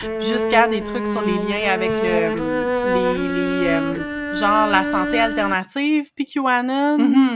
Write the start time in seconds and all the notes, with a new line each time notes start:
0.01 A3
0.80 G#3
1.59 A3
2.37 B3
3.16 C#4
3.97 D4